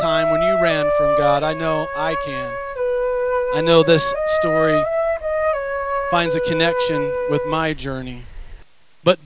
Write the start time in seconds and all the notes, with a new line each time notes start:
0.00 E5
0.69 D5
1.41 C#5
2.76 B4
3.80 C#5
4.15 D#5
4.84 E5
5.21 D#5
5.53 C#5
6.23 B4